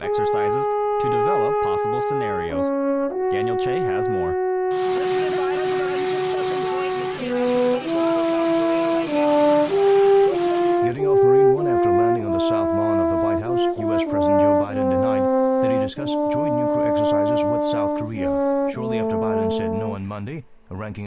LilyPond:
\new Staff \with { instrumentName = "horn" } { \time 4/4 \tempo 4 = 96 gis'1 | cis'4 fis'2.~ | fis'2.~ fis'8 b8~ | b8 e'2 d'4 g'8~ |
g'8 f'4 g'4 f'4 e'8~ | e'4. f'8 e'8 d'4 c'8~ | c'4. d'2~ d'8~ | d'4 cis'4 a2 | }